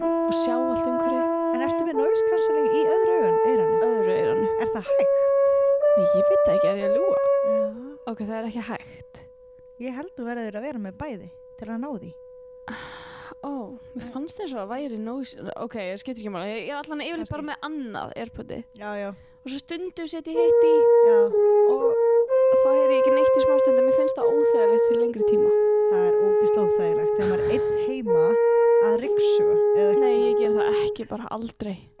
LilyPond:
\new Staff \with { instrumentName = "horn" } { \time 4/4 \tempo 4 = 62 e'2 a'2~ | a'4 cis''4 d''4 cis''4 | b'1~ | b'1~ |
b'1~ | b'4 ais'4 gis'8 ais'8 c''4~ | c''4 ais'4 gis'2~ | gis'4 ais'4 gis'2 | }